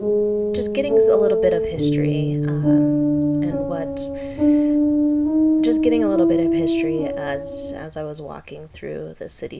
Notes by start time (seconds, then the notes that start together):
0.00 G#3
0.88 A3
1.77 D3
2.62 D4
3.50 C#4
4.38 D4
5.25 D#4
6.12 E4
6.98 C#4